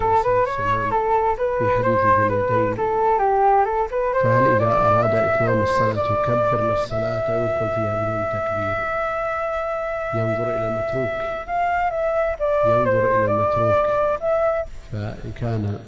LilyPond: \new Staff \with { instrumentName = "flute" } { \time 4/4 \tempo 4 = 131 a'8 b'8 cis''4 a'4 b'4 | c''4 b'4 a'4 g'4 | a'8 b'8 c''4 d''4 e''4 | c''4 d''2 e''4~ |
e''1~ | e''1~ | e''4 f''4 e''4 d''4 | c''4 d''2 e''4 | }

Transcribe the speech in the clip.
عليه الصلاة والسلام في حديث ذي اليدين فهل إذا أراد إتمام الصلاة يكبر للصلاة أو يدخل فيها بدون تكبير؟ ينظر إلى المتروك ينظر إلى المتروك فإن كان